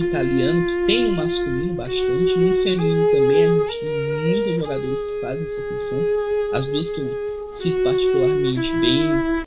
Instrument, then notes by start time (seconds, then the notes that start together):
viola
0.00 F4
1.85 F#4
2.78 G#4
3.68 A#4
4.64 G#4
7.59 F#4
8.56 E4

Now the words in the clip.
italiano, que tem no masculino bastante, no feminino também a gente tem muitas jogadoras que fazem essa função. as duas que eu cito particularmente bem,